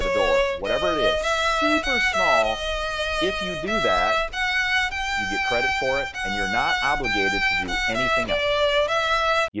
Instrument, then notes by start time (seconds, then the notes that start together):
violin
0.00 C#5
0.64 D#5
1.22 E5
1.83 F#5
2.13 E5
2.43 D#5
3.67 E5
4.32 F#5
4.90 G5
6.14 F#5
7.03 G5
7.68 F#5
7.94 E5
8.27 D5
8.88 E5